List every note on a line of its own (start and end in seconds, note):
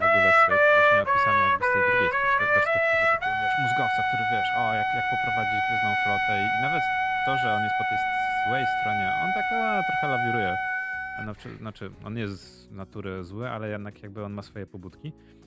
0.00 0.49 E5
0.49 1.03 D5
1.05 1.59 C#5
1.60 2.12 B4
2.12 2.39 C#5
2.39 2.65 D5
2.65 3.19 E5
3.21 11.31 F#5